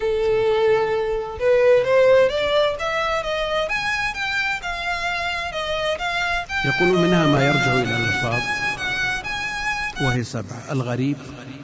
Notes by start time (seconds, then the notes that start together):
0.00 A4
1.39 B4
1.84 C5
2.29 D5
2.79 E5
3.23 D#5
3.69 G#5
4.14 G5
4.62 F5
5.52 D#5
5.98 F5
6.48 G5
6.93 D#5
7.38 F5
7.84 F#5
8.31 G#5
8.77 F#5
9.23 G#5
9.95 F#5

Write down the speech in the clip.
ثبوت القرآن؟ لا لا مهم جدا. كما ترون. يقول منها ما يرجع إلى الألفاظ وهي سبعة الغريب